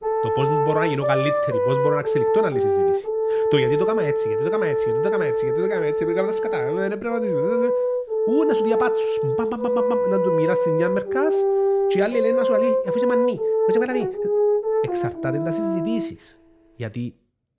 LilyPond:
\new Staff \with { instrumentName = "horn" } { \time 4/4 \tempo 4 = 119 a'2 d''4 b'4 | a'4 g'4 a'2~ | a'1~ | a'2 b'2 |
a'2. b'4~ | b'2 g'2 | c''4. b'4 a'4 gis'16 fis'16 | gis'4 a'8 f'8 e'2 | }